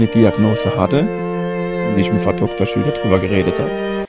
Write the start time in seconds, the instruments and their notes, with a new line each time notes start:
0.00 cello A#3, horn D4, viola A#4, violin D5
0.44 horn D#4
0.82 cello F3, horn F4, viola A4, violin C5
2.45 cello A#3, viola A#4, violin D5
3.25 cello A3, horn G4, violin D#5
3.69 cello G3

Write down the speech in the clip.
die Diagnose hatte und ich mit Dr. Schüler drüber geredet habe,